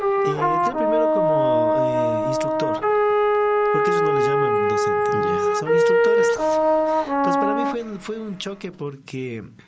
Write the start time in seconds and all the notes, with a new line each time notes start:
0.00 G4
0.40 F4
0.73 D#4
2.81 G#4
5.65 A#4
6.38 D#4
7.06 C#4